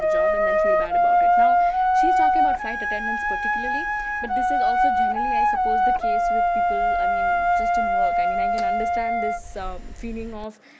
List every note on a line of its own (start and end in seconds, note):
0.00 0.86 D#5
0.88 1.70 F5
1.70 2.56 F#5
2.58 4.27 G#5
4.27 5.13 F#5
5.13 5.55 G#5
5.55 5.98 F#5
6.00 9.42 F5